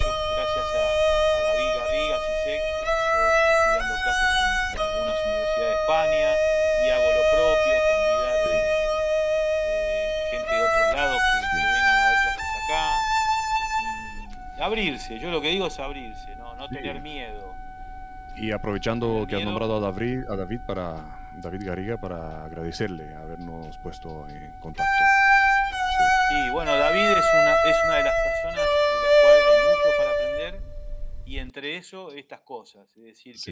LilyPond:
\new Staff \with { instrumentName = "violin" } { \time 4/4 \tempo 4 = 63 dis''2. e''4 | fis''4 dis''2.~ | dis''2. e''8 fis''8 | g''4 a''2 fis''4~ |
fis''1~ | fis''1~ | fis''2 g''4 fis''4 | e''2 d''2 | }